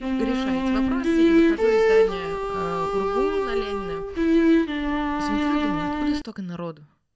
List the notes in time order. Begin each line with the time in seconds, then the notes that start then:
0.00 C4
1.04 E4
1.58 A4
2.07 G4
4.16 E4
4.67 D4